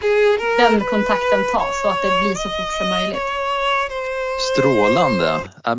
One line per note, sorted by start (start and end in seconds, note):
0.01 0.38 G#4
0.38 0.77 A#4
0.79 1.57 B4
1.59 2.34 C#5
2.34 3.12 D#5
3.13 3.89 C#5
3.89 5.44 C5